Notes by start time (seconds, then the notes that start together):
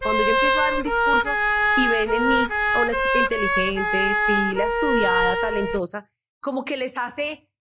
0.01 C5
0.85 A#4
1.24 G#4
2.07 A#4
2.49 G#4
2.91 C5
3.30 C#5
3.75 G#4
4.55 A#4